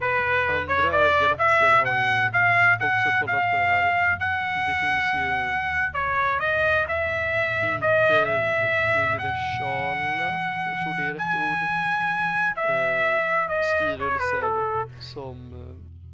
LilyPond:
\new Staff \with { instrumentName = "trumpet" } { \time 4/4 \tempo 4 = 129 b'4. cis''8 d''4 e''4 | fis''4 f''4 fis''4 f''4~ | f''4 fis''2.~ | fis''8. cis''4 dis''4 e''4~ e''16~ |
e''8. dis''4 e''2 fis''16~ | fis''1 | gis''2. e''4~ | e''4 dis''4 cis''8 b'8 a'4 | }